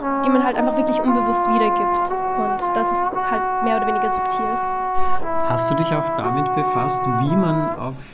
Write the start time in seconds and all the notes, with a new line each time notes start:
0.00 C#4
0.56 D#4
1.06 F4
2.09 F#4
2.60 F4
3.14 F#4
5.22 E4
6.23 F#4
7.26 E4